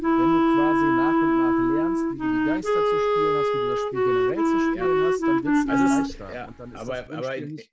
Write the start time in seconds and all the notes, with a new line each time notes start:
0.00 E4
2.16 D#4
2.63 G#4
3.92 F#4
4.33 E4
4.77 F#4
5.18 E4
5.42 D4
5.64 C#4